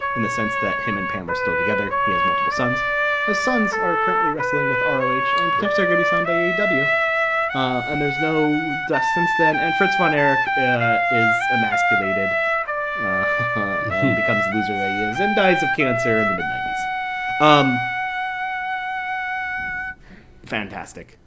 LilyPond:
\new Staff \with { instrumentName = "trumpet" } { \time 4/4 \tempo 4 = 96 cis''2 b'4 cis''4 | d''2 a'4 b'4 | cis''4 d''4 e''2 | fis''2~ fis''16 a''4 g''8.~ |
g''16 a''8 g''8 f''4 g''8 f''8 e''8.~ | e''16 d''2 e''4 fis''8.~ | fis''16 g''4 e''4 fis''4.~ fis''16~ | fis''1 | }